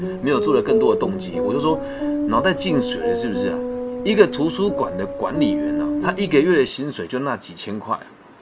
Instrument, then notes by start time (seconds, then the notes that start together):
tuba
0.00 F#3
0.31 G#3
0.67 A3
0.99 F#3
1.33 B3
1.68 C#4
1.99 D4
2.34 C#4
2.67 B3
3.00 A#3
3.32 B3
4.67 C#4
5.34 D4
6.00 F#3